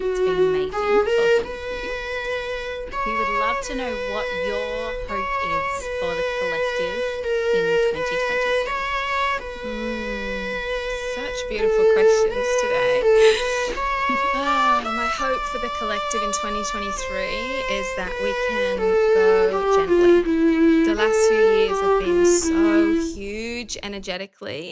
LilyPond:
\new Staff \with { instrumentName = "viola" } { \time 4/4 \tempo 4 = 83 fis'4 gis'8 ais'8 b'2 | cis''4 b'2 cis''4 | b'2 ais'4 b'4 | cis''4 b'2. |
a'4 b'4 a'8 b'8 cis''4 | d''8 e''8 d''2~ d''8 c''8~ | c''4 b'4 a'4 g'8 f'8 | e'4 a'4 g'8 f'8 e'4 | }